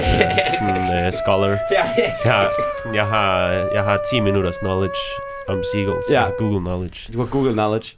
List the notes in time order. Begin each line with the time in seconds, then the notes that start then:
0.00 F#5
1.10 E5
2.19 D5
2.73 C#5
3.29 D5
4.39 C#5
5.45 B4